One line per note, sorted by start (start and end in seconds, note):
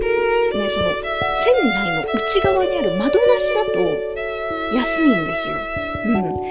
0.01 0.51 A#4
0.51 1.03 D5
1.03 1.53 E5
1.53 2.05 F5
2.07 2.58 E5
2.60 4.15 D5
4.15 6.21 E5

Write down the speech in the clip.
ねその船内の内側にある窓なしだと安いんですよ。うん、